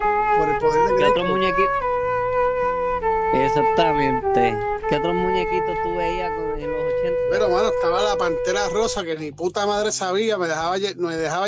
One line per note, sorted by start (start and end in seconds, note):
0.00 0.59 G#4
0.60 0.87 A#4
0.87 1.17 B4
1.21 1.80 C#5
1.80 3.00 B4
3.01 4.21 A4
4.21 4.48 G4
4.48 4.78 G#4
4.82 6.59 A4
6.59 8.98 B4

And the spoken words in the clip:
por el poder de ¿Qué otros muñequitos? Exactamente. ¿Qué otros muñequitos tú veías en los 80? Bueno, mano, estaba la pantera rosa que ni puta madre sabía, me dejaba, me dejaba